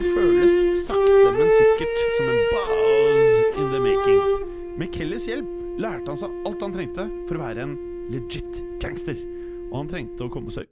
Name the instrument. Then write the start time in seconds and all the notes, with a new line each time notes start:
viola
0.00 F4
0.90 G4
1.34 A4
1.77 A#4
2.65 A4
3.54 G4
4.42 F4